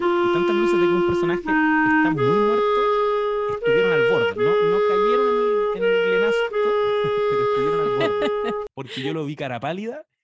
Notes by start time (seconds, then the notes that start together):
0.00 F4
1.43 D#4
2.14 G#4
3.61 A#4
4.35 G#4
5.77 A#4
6.50 G#4